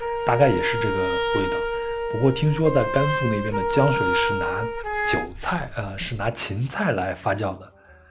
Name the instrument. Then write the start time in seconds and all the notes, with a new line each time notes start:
oboe
0.00 A#4
2.64 C5
3.52 A#4
4.84 G#4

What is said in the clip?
大概也是这个味道。不过听说在甘肃那边的浆水是拿韭菜，呃，是拿芹菜来发酵的，